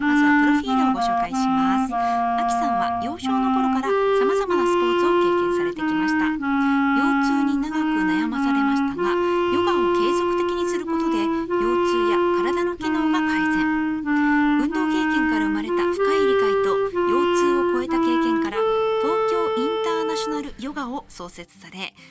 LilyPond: \new Staff \with { instrumentName = "clarinet" } { \time 4/4 \tempo 4 = 94 d'4 c'8 ais8 c'4 ais4~ | ais4 c'4 g'4 f'4~ | f'4 dis'4 cis'2 | dis'4 cis'4 f'2~ |
f'4 e'4 f'2 | dis'2 d'4 dis'4~ | dis'8 f'8 g'4. f'4. | e'4 a'2. | }